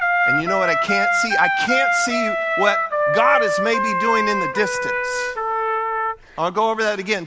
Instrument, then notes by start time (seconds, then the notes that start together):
trumpet
0.00 F5
0.45 E5
0.87 F5
1.30 G5
1.68 F5
2.09 E5
2.90 D5
3.72 C5
4.54 B4
5.35 A4